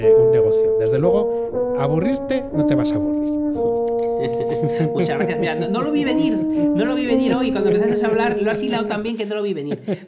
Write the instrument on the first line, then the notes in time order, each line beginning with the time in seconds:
tuba
0.00 A3
1.02 A#3
1.53 B3
2.01 C#4
2.53 D4
3.55 A#3
6.05 D#4
6.55 D4
7.08 C4
7.55 G#3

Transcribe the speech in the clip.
un negocio. Desde luego, aburrirte no te vas a aburrir. Muchas gracias. Mira, no, lo vi venir, no lo vi venir hoy. Cuando empezaste a hablar, lo has hilado también que no lo vi venir.